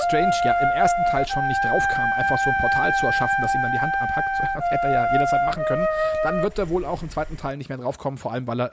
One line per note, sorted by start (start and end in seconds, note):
0.00 1.26 F5
1.28 4.59 G5
4.59 5.53 F5
5.55 6.50 D#5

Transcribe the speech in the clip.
Strange ja im ersten Teil schon nicht draufkam, einfach so ein Portal zu erschaffen, das ihm dann die Hand abhackt, das hätte er ja jederzeit machen können, dann wird er wohl auch im zweiten Teil nicht mehr draufkommen, vor allem weil er